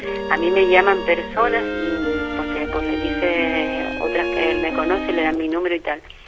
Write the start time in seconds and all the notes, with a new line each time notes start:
0.00 G3 A#3 C#5
0.06 A#5
1.32 G#3 D#4 C5 F5
2.01 A#3 D4 A#4
2.66 D#4 G5
3.00 D4
3.33 C4 C5 G#5
4.00 A#3 F4 C#5
4.67 C4 D#4 D#5